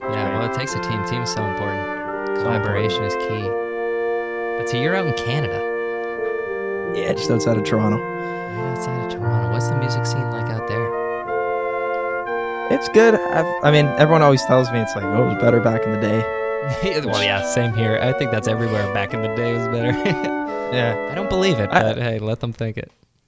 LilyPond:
<<
  \new Staff \with { instrumentName = "trumpet" } { \time 4/4 \tempo 4 = 88 c''2 d''4 ais'4 | c''4 d''2.~ | d''2~ d''8 c''4.~ | c''4. ais'2 d''8 |
dis''8 f''4. g''4 a''4 | g''4 a''8 g''8 f''4 e''4~ | e''4 g''4 fis''4 d''4 | e''4 fis''4 e''2 | }
  \new Staff \with { instrumentName = "horn" } { \time 4/4 g'4 a'2 g'4 | f'1~ | f'4. g'2 f'8~ | f'2.~ f'8 ais'8~ |
ais'8 c''4. ais'4 c''4 | d''4 e''4 a'8 b'8 cis''4~ | cis''4 d''4 cis''4 b'4 | a'8 g'8 fis'4 b'4 cis''4 | }
  \new Staff \with { instrumentName = "trombone" } { \time 4/4 e'4 f'4 d'2 | c'4 ais2.~ | ais1~ | ais8 a4 d'2 f'8~ |
f'1~ | f'4 e'4 f'8 g'8 a'4~ | a'4 d'8 e'8 fis'2 | e'4 d'2 cis'4 | }
  \new Staff \with { instrumentName = "tuba" } { \time 4/4 c'4 f4 fis4 g4 | a4 ais2.~ | ais4 a8 g8 f8 dis4 f8~ | f4. ais,2 ais8~ |
ais8 a4. ais4 f'4 | b4 cis'4 d'4 a4~ | a4 b4 ais4 b4 | cis'4 d'4 gis4 ais4 | }
>>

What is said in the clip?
Yeah. Well, it takes a team. Team is so important. So important, Collaboration is key. But so you're out in Canada, yeah, just outside of Toronto. right outside of Toronto. What's the music scene like out there? It's good. I've, I mean, everyone always tells me it's like, oh, it was better back in the day. well, yeah, same here. I think that's everywhere. Back in the day was better. Yeah, I don't believe it, I- but hey, let them think it.